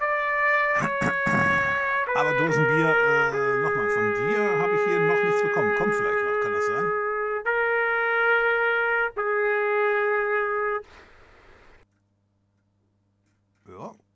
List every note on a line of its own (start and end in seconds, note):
0.00 0.81 D5
0.81 2.06 C#5
2.07 2.48 B4
2.49 3.32 A#4
3.32 7.45 G#4
7.45 9.11 A#4
9.16 10.83 G#4